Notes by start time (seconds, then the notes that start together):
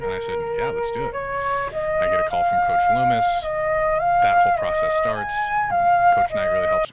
0.00 A#4
1.12 C#5
1.72 D#5
2.29 F5
3.42 D#5
3.99 F5
4.56 D#5
5.15 G#5
5.70 F5
6.30 D#5